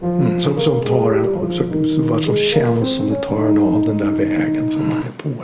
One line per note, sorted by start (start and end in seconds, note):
0.02 0.56 F3
0.56 0.83 A#3
0.83 1.10 G#3
1.10 1.38 G3
1.41 1.69 F3
1.70 2.25 D#3
2.25 2.51 G#3
2.51 2.79 A#3
2.80 3.08 C4
3.09 3.36 C#4
3.36 5.02 D#4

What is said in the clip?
mm. som, som, tar en, vad som känns som det tar en av den där vägen som man är på